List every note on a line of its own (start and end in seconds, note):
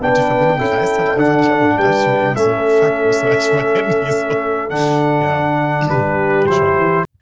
0.00 0.59 B3
0.00 0.58 D4
0.00 0.57 B4
0.00 1.19 G5
0.57 1.15 C#4
0.57 1.17 E4
0.57 1.75 A4
1.15 1.73 D4
1.15 2.35 D4
1.15 1.77 F#5
1.77 2.36 G3
1.77 2.36 B4
1.77 2.35 G5
2.35 4.70 A3
2.35 4.69 C#4
2.35 5.89 A4
2.35 4.70 E5
4.69 5.87 D3
4.69 6.46 D4
4.69 5.87 F#5
5.88 6.47 G3
5.88 7.05 G4
5.88 6.46 B4
6.46 6.76 F#3
6.46 7.05 E4
6.46 7.05 C5
6.76 7.05 E3